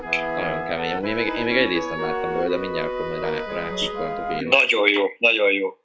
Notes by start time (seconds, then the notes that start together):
0.00 E3 B3 G#4 E5
0.76 A4 F#5
1.00 E4 B4 G#5
1.25 D#4
1.47 C#4 C#5
1.72 B3
1.94 A#3 F#4 F#5
2.46 B3 B4 D#5
3.21 A#3
3.46 G#3 G#4
3.69 F#3
3.91 G#3 F5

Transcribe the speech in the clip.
Nagyon kemény. Amúgy Én még, én még egy részt nem láttam belőle, de mindjárt akkor majd rá, rákukkantok én Nagyon jó, nagyon jó.